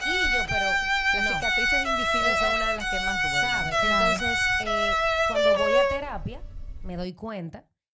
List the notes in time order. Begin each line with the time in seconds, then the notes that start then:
0.00 F#5
0.48 G5
1.41 F#5
1.84 E5
2.79 F#5
3.71 E5
4.18 F#5
4.65 E5
5.35 D5
5.56 C#5